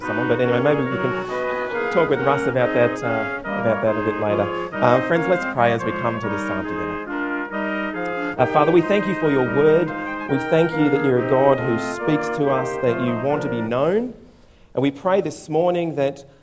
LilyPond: <<
  \new Staff \with { instrumentName = "trumpet" } { \time 4/4 \tempo 4 = 140 b'4 cis''2 dis''4 | f''4 fis''4 dis''4 f''4 | dis''8 cis''8 c''4 cis''4 dis''4 | f''4 dis''8 cis''2 c''8~ |
c''8 ais'4 dis''4 f''4 g''8~ | g''8 dis''2~ dis''8 f''8 g''16 gis''16 | g''4 f''4 dis''2 | d''4 c''2 ais'4 | }
  \new Staff \with { instrumentName = "trumpet" } { \time 4/4 fis'4. gis'8 ais'4 b'4~ | b'4 ais'4 gis'2 | ais'4 gis'2 ais'8 c''8 | cis''8 c''8 cis''8 c''4 ais'4 gis'8~ |
gis'8 f'4 ais'4 gis'4 g'8~ | g'8 c''4 ais'4. c''4 | ais'4. gis'8 g'4 f'4~ | f'4 g'4 f'8 dis'8 d'4 | }
  \new Staff \with { instrumentName = "clarinet" } { \time 4/4 dis'4 cis'4 fis'2 | gis'4 cis'4 dis'4 cis'4 | ais4 dis'4 f'4 dis'4 | cis'8 c'8 ais8 gis4 dis'4.~ |
dis'8 d'4 dis'4. d'8 dis'8~ | dis'1~ | dis'4 d'4 dis'4 c'4 | ais2 a4 f4 | }
  \new Staff \with { instrumentName = "bassoon" } { \time 4/4 b4 ais4 fis4 b4 | ais8 gis8 ais4 c'4 cis'4 | g4 gis4 f4 g8 c'8 | ais8 gis8 g8 f4 g4 gis8~ |
gis4. g4 f4 dis8~ | dis8 gis4. g4 gis4 | dis4 ais4 c'4 a4 | ais4 dis4 f4 ais,4 | }
>>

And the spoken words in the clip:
someone. But anyway, maybe we can talk with Russ about that, uh, about that a bit later. Uh, friends, let's pray as we come to this psalm together. Uh, Father, we thank you for your word. We thank you that you're a God who speaks to us, that you want to be known. And we pray this morning that